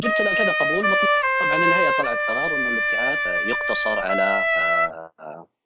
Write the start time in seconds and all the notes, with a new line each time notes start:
0.02 D#5
0.82 D5
1.22 C5
2.03 D5
4.08 E5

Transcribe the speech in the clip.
جبت له كذا قبول مطلع. طبعا الهيئة طلعت قرار إنه الابتعاث يقتصر على آه،